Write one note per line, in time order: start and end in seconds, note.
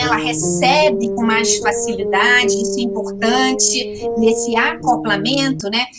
0.00 0.40 D#3
0.41 0.80 F3
0.80 1.20 G3
1.20 1.60 G#3
1.61 1.98 A#3
1.98 2.38 G#3
2.41 3.19 G3
3.19 3.99 G#3
4.00 4.79 A#3
4.79 5.59 D#3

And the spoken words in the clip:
Ela recebe com mais facilidade, isso é importante nesse acoplamento, né?